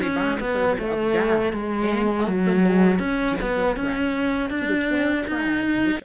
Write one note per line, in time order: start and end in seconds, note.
0.00 0.38 C#4
0.40 0.77 B3
0.78 1.52 A3
1.52 2.27 G#3
2.27 2.98 F#3
2.98 3.36 C#4
3.41 3.76 B3
3.76 4.49 C#4
4.49 5.24 D4
5.26 6.00 D#4